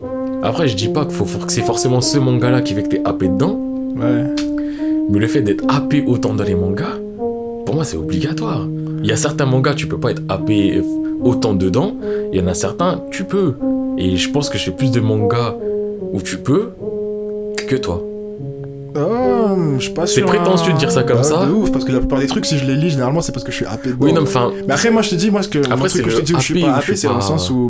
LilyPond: \new Staff \with { instrumentName = "tuba" } { \time 4/4 \tempo 4 = 75 c'4 f4 f'8 dis'8 d'4 | c'4 d'4 dis'4 c'4 | gis4 ais4 dis2~ | dis4 dis'4 c'4 gis4 |
cis'4 c'4 cis'8 c'8 ais8 gis8 | fis4 gis2 cis4 | g4 gis4 ais4 c'4 | cis'2 g4 gis4 | }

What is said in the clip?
Après, je dis pas qu'il faut, que c'est forcément ce manga-là qui fait que t'es happé dedans. Ouais. Mais le fait d'être happé autant dans les mangas, pour moi, c'est obligatoire. Il y a certains mangas, tu peux pas être happé autant dedans. Il y en a certains, tu peux. Et je pense que je fais plus de mangas où tu peux que toi. Oh, je suis pas C'est sûr. prétentieux de dire ça comme Bah, ça. De ouf, parce que la plupart des trucs, si je les lis, généralement, c'est parce que je suis happé dedans. Oui, non, mais enfin, Mais après, moi, je te dis, moi, ce que, Après, truc c'est que je te dis où je suis pas happé, c'est dans le sens où,